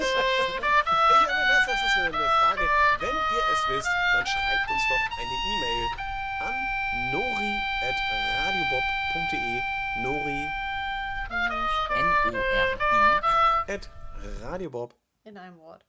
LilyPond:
\new Staff \with { instrumentName = "oboe" } { \time 4/4 \tempo 4 = 141 c''4. d''8 e''4 fis''4 | g''4 e''4 d''4 dis''4~ | dis''4 f''4 g''4 a''4 | ais''2 g''2~ |
g''1~ | g''1~ | g''2~ g''8 f''8 dis''4 | d''4 c''4 d''4 e''4 | }